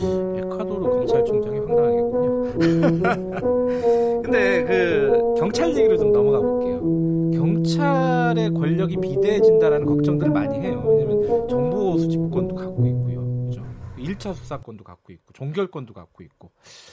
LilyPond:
\new Staff \with { instrumentName = "tuba" } { \time 4/4 \tempo 4 = 141 fis2 b8 ais8 gis4 | ais4 b4 e4 fis4 | b4 ais4 b4 ais8 gis8 | ais4 b8 a8 gis4 b4 |
e1~ | e4 fis8 g8 a4 d4 | d'8 cis'8 b8 a8 gis8 ais8 b4 | e4 fis4 b,2 | }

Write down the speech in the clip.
에콰도르 검찰총장이 황당하겠군요. 근데 그 경찰 얘기로 좀 넘어가 볼게요. 경찰의 권력이 비대해진다라는 걱정들을 많이 해요. 왜냐하면 네. 정보 수집권도 갖고 있고요. 그죠? 1차 수사권도 갖고 있고 종결권도 갖고 있고